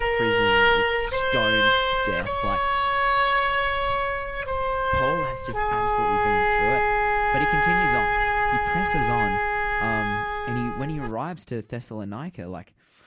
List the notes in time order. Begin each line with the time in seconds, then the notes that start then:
0.00 A#4
1.11 C5
2.25 C#5
4.46 C5
5.53 G#4